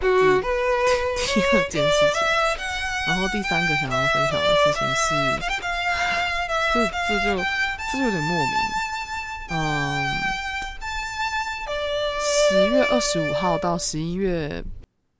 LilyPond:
\new Staff \with { instrumentName = "violin" } { \time 4/4 \tempo 4 = 139 fis'4 b'2 cis''4 | d''4 e''4 fis''2 | g''4 e''4 d''4 e''4~ | e''8 f''16 g''16 f''2 e''4 |
f''4 g''4 a''2~ | a''2 g''2~ | g''4 a''2 d''4~ | d''1 | }